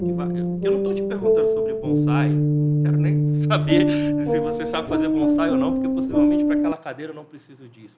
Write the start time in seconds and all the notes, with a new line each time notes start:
0.00 F3
0.61 G3
1.22 A3
1.83 D3
3.68 D4
4.26 A#3
4.90 D#4
5.20 D4
5.48 C4
6.13 D4